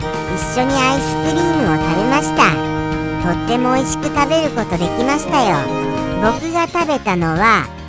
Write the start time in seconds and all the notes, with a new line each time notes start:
0.00 D#3 D#4 A#4 G5
4.78 D#4 G4 D#5
5.20 C#4 F4
5.58 C4 D#4 G#4
6.02 A#4